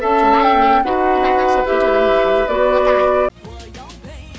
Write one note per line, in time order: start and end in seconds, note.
0.00 0.84 C#4
0.00 0.82 A4
0.00 0.82 E5
0.00 0.42 A5
0.42 0.83 G5
0.83 1.65 D#4
0.83 1.65 F#4
0.83 3.29 B4
0.83 1.65 F#5
1.65 2.47 E4
1.65 2.47 G4
1.65 2.48 E5
2.48 3.29 B3
2.48 3.29 F#4
2.48 3.29 D5